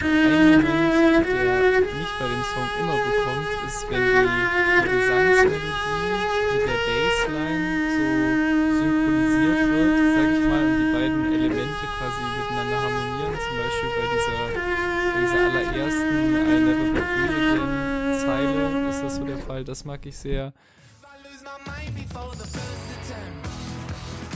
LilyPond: \new Staff \with { instrumentName = "cello" } { \time 4/4 \tempo 4 = 99 dis'4 e'4 fis'4 gis'4~ | gis'2~ gis'8 fis'8 f'4 | fis'4 gis'2 ais'4 | dis'1~ |
dis'2. gis'4~ | gis'2 ais'2 | f'2 dis'2 | f'8 dis'8 cis'2. | }